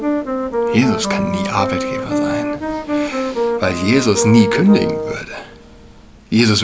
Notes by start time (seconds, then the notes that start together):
0.00 D4
0.24 C4
0.51 A#3
0.80 A3
1.02 G3
1.55 C4
2.07 D4
2.60 D#4
2.87 D4
3.11 C4
3.34 A#3
3.61 G#3
4.13 A#3
4.66 D#3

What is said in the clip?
Jesus kann nie Arbeitgeber sein, weil Jesus nie kündigen würde. Jesus